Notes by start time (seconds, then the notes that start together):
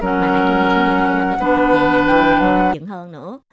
0.00 F#3 C#4 A#4 F#5
1.38 B3 D4 B4
2.06 E3 G5
2.39 F#3 F#5